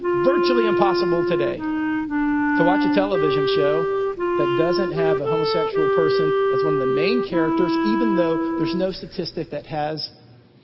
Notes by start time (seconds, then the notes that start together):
0.00 F4
1.55 D#4
2.06 D4
3.11 G4
4.16 F4
4.93 G4
5.22 A4
5.72 G4
7.29 E4